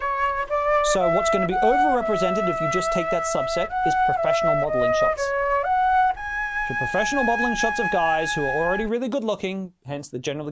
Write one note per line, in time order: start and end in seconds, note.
0.00 0.47 C#5
0.49 0.98 D5
0.99 1.48 E5
1.49 1.98 F#5
1.99 3.69 E5
3.69 4.17 F#5
4.17 4.66 E5
4.66 5.15 D#5
5.16 5.63 C#5
5.63 6.12 F#5
6.16 8.86 G#5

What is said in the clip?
So, what's going to be overrepresented if you just take that subset is professional modeling shots. So, professional modeling shots of guys who are already really good looking, hence they're generally